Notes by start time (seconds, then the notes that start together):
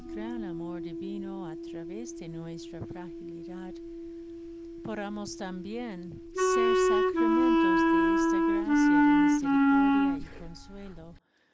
0.00 E4
6.35 F#4
7.13 E4
8.65 D4
9.40 C#4